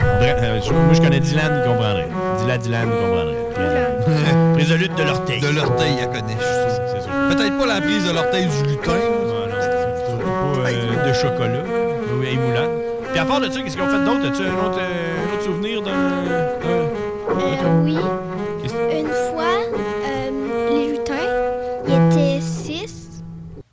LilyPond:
\new Staff \with { instrumentName = "double bass" } { \time 4/4 \tempo 4 = 85 b4 e4 b4 fis4 | ais4 b4 e4 fis4 | b,4 b4 cis'4 d'8 b8 | gis8 ais4 b4 fis4 b8~ |
b8 ais8 gis8 ais4 c'4 cis'8~ | cis'8 fis4 gis4 cis'8 b8 ais8 | gis8 fis8 e8 fis8 gis8 ais8 b8 ais8 | gis4 ais4 b4 e4 | }